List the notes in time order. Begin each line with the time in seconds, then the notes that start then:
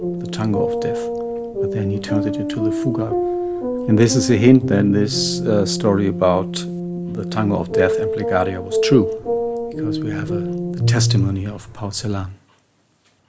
0.00 F3
0.52 A#3
1.54 G3
2.07 D4
2.55 E4
3.10 F4
3.61 B3
4.08 C4
4.61 C3
5.12 F3
7.70 A3
8.21 A#3
8.69 A3
9.25 A#3
9.73 D#3
10.28 F3
10.78 A#2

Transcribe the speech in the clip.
the Tango of Death, but then he turned it into the Fuga. And this is a hint that this uh, story about the Tango of Death and Plegaria was true because we have a, the testimony of Paul Celan.